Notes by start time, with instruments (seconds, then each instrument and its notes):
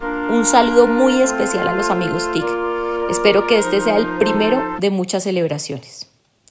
0.00 bassoon A#3, clarinet D4, oboe F4, flute A#4
1.16 flute C5
1.22 bassoon A3, clarinet C4
1.52 clarinet F4
2.40 bassoon A#3, flute D5
3.00 oboe A#4
3.57 bassoon F3, clarinet D#4, flute C5
4.21 oboe A4